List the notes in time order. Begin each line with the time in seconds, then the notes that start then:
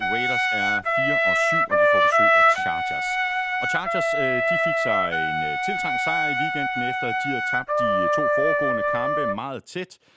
0.00 F#5
0.84 E5
1.70 D5
2.11 E5
2.55 F#5
3.84 E5
5.10 F#5
7.67 D5